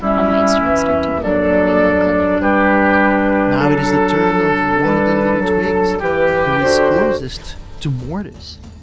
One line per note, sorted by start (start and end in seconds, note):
0.00 0.61 G3
0.00 1.21 C#4
0.00 1.20 E4
0.00 1.22 E5
0.61 1.21 E3
1.22 2.40 F#3
1.22 6.00 D4
1.22 2.41 A4
1.22 2.41 D5
2.40 3.60 G3
2.40 3.58 G4
2.40 3.60 B4
3.58 4.80 F#3
3.58 5.99 A4
3.58 4.80 A4
4.81 5.38 G3
4.81 5.41 B4
5.38 5.99 F#3
5.38 6.01 A4
5.99 6.61 E3
5.99 7.19 G4
5.99 6.60 G4
5.99 6.60 B4
6.60 7.21 D3
6.60 7.21 F#4
6.60 7.20 C5